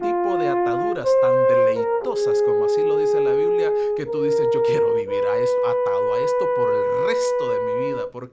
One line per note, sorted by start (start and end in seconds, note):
0.00 1.00 F4
1.03 1.75 C5
1.75 2.01 A#4
2.02 4.05 G#4
4.05 5.07 A#4
5.07 8.12 B4